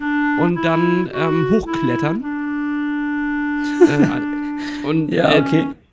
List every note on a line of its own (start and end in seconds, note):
0.00 0.51 D4
0.53 1.07 E4
1.10 1.63 F#4
1.63 2.17 E4
2.20 5.20 D4
5.20 5.73 C#4